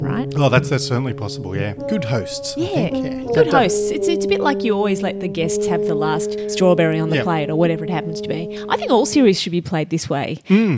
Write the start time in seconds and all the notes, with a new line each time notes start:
0.00 C#3
1.76 C#4
2.89 C4
3.25 A#3
3.62 G#3
3.97 G3
5.40 G#3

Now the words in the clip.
right? Oh, that's that's certainly possible. Yeah, good hosts. I Yeah, think, yeah. good hosts. It's it's a bit like you always let the guests have the last strawberry on the Yeah. plate or whatever it happens to be. I think all series should be played this way, Hmm.